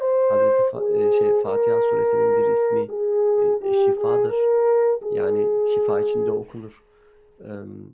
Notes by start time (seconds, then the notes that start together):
0.00 C5
0.75 G#4
1.45 A#4
2.88 G#4
3.61 G4
3.96 G#4
4.29 A#4
5.02 G#4